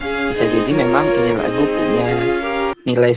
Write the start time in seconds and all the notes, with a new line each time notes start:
0.00 C#4 G#4 F5
0.35 C4 D#4 D#5
0.69 A#3 F4 A#4 C#5
1.34 C4 D#4 G#4 D#5
2.04 C#4 F4 F5
2.41 G4 A#4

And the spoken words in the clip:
Bisa jadi memang ini lagu punya nilai